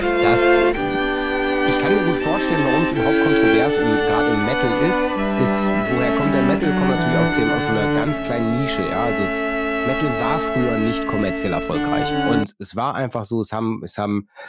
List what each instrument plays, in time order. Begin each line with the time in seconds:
0.00 cello A3, viola F4, violin C5 F5
0.73 cello B3, viola D4, violin G4 G5
2.19 cello C4, viola D#4, violin A5
2.93 cello C#4, viola E4, violin A4 G5
3.65 viola D4, cello D4, violin F#5
4.41 cello B3, violin B4
5.15 cello G3, violin E5
5.85 cello A3, viola C#4, violin A4
6.23 cello G3
6.60 cello F#3, viola D4, violin F#5
6.95 cello E3
7.34 cello D3
8.05 cello A3, viola C#4, violin E5
11.72 cello D3, viola D4, violin F#5
12.12 viola C#4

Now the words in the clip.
dass ich kann mir gut vorstellen, warum es überhaupt kontrovers im, gerade im Metal ist, ist, woher kommt der Metal? Kommt natürlich aus dem, aus so einer ganz kleinen Nische, ja. Also es Metal war früher nicht kommerziell erfolgreich. Und es war einfach so, es haben, es haben